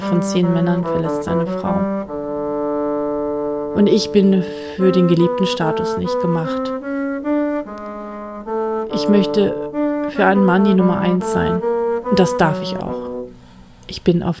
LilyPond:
\new Staff \with { instrumentName = "bassoon" } { \time 4/4 \tempo 4 = 145 g4 fis4 e8 d8 e8 fis8 | g4 d2.~ | d2.~ d8 c'8~ | c'8 b4 a4 b4 c'8~ |
c'8 cis'4 d'4 gis4.~ | gis8 a4 d2 d'8~ | d'8 cis'8 b8 a8 g4 a4 | ais4 b4 fis4 b,4 | }